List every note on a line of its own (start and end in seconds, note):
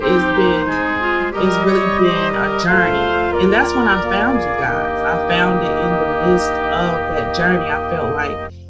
0.00 0.34 C4
0.00 1.00 D#4
0.00 0.64 G4
0.00 1.33 C5
0.34 0.65 A#3
0.65 1.32 G#3
0.65 1.33 G#4
1.00 1.31 F4
1.31 2.67 G3
1.31 2.65 G4
1.31 1.66 A#4
1.31 2.66 D#5
1.67 2.00 C#5
2.03 2.32 C5
2.32 2.66 A#4
2.66 3.29 A3
2.66 4.00 F4
2.66 3.34 C5
2.66 3.32 F5
3.29 3.96 A#3
3.29 4.33 A#4
3.29 4.66 D5
4.00 4.66 A#2
4.00 8.50 A#3
4.33 4.65 G#4
4.65 8.49 D#3
4.65 8.49 G4
4.65 8.50 D#5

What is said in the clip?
It's been it's really been a journey and that's when i found you guys i found it in the midst of that journey i felt like